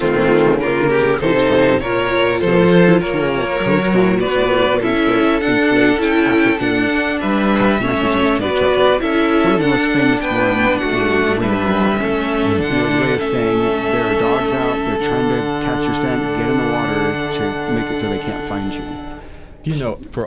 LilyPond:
<<
  \new Staff \with { instrumentName = "violin" } { \time 4/4 \tempo 4 = 100 f'4 ais'4 c''4 cis''4 | c''4 cis''2 d''4 | e''4 fis''4 g''4 fis''4 | e''2 d''4 e''4 |
fis''4 g''4 fis''4 e''4~ | e''4 fis''4 e''2~ | e''4 fis''2.~ | fis''1 | }
  \new Staff \with { instrumentName = "violin" } { \time 4/4 c'4 f'8 g'8 a'4 ais'4 | a'4 ais'2 b'4 | a'1 | b'4 cis''4 b'4 a'4~ |
a'4 b'4 fis'4 b'4 | a'1~ | a'1~ | a'1 | }
  \new Staff \with { instrumentName = "viola" } { \time 4/4 a4 ais4 dis'4 f'4~ | f'2 fis'2 | e'4 d'4 e'4 d'4~ | d'4 cis'4 fis'4 e'4 |
d'1 | cis'4 d'4 cis'2~ | cis'4 d'2.~ | d'1 | }
  \new Staff \with { instrumentName = "cello" } { \time 4/4 dis4 cis4 c4 ais,4 | f4 ais4 fis4 b4 | cis'4 d'4 cis'4 d'4 | g4 a4 b4 cis'4 |
d'4 b4 a4 g4 | a4 d4 a2~ | a4 d2.~ | d1 | }
>>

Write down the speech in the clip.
spiritual. It's a code song. So, spiritual code songs were ways that enslaved Africans passed messages to each other. One of the most famous ones is Wade in the Water. Mm. And it was a way of saying there are dogs out, they're trying to catch your scent, get in the water to make it so they can't find you. You know, for